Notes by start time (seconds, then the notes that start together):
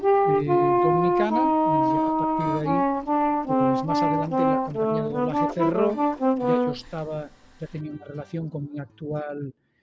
0.00 G4
0.44 F4
1.27 D#4
2.61 C#4
3.03 D4
3.45 C4
3.84 D4
4.28 C4
4.71 A3
5.11 B3
5.30 D4
5.55 E4
5.71 A3
5.94 D4
6.18 C4
6.37 B3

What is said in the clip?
eh, dominicana y ya a partir de ahí, pues más adelante la compañía de doblaje cerró, ya yo estaba, ya tenía una relación con mi actual